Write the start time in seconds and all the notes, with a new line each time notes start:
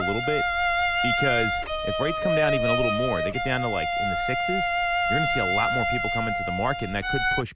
0.00 F5
1.66 D#5
3.34 F5
7.01 F#5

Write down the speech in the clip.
little bit. Because if rates come down even a little more, they get down to like in the sixes, you're going to see a lot more people come into the market, and that could push